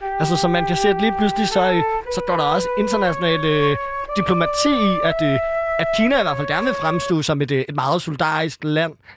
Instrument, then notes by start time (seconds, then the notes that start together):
flute
0.00 G4
1.50 A4
2.05 B4
3.05 C#5
4.07 D5
5.08 E5
6.11 C#5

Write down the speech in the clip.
Altså, så man kan se, at lige pludselig så, øh, så går der også international øh, diplomati i, at, øh, at Kina i hvert fald gerne vil fremstå som et, øh, et meget solidarisk land.